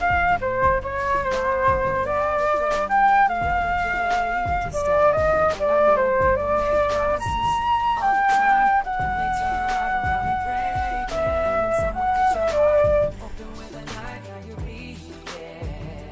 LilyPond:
\new Staff \with { instrumentName = "flute" } { \time 4/4 \tempo 4 = 146 f''4 c''4 cis''4 c''4~ | c''4 d''2 g''4 | f''2.~ f''8 d''8~ | d''8 dis''4 d''4 c''4 d''8~ |
d''4. ais''2 g''8~ | g''4. fis''2~ fis''8~ | fis''2. e''4~ | e''4 fis''4 e''8 d''4. | }